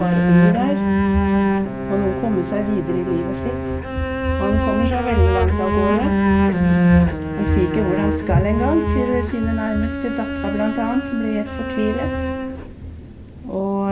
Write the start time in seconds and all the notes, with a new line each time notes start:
0.00 F3
0.56 G3
1.65 C3
3.83 C4
4.94 A#3
5.49 G#3
6.01 G3
6.52 F3
7.10 D#3
8.20 G#3
9.30 C#4
11.46 C4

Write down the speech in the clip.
bare blir der, og noen kommer seg videre i livet sitt. Han kommer seg veldig langt av gårde. Han sier ikke hvor han skal engang, til sine nærmeste dattera bl.a., som blir helt fortvilet. Og